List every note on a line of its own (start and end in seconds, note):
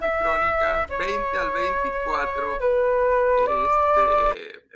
0.00 0.87 E5
0.89 2.60 C#5
2.60 3.46 B4
3.46 4.33 D5